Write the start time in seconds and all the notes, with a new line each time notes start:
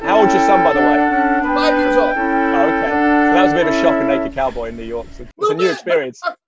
0.00 C#4 E4 A4 A5
0.17 G5
0.72 D4 F#5
1.09 C#4
1.42 B3 B4 G5
2.15 C#4 E4 A4
2.85 D4 F#5
3.57 C#4 E4 E5